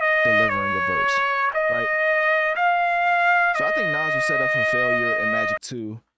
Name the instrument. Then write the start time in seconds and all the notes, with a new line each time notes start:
trumpet
0.00 D#5
0.49 C#5
1.53 D#5
2.56 F5
3.54 D#5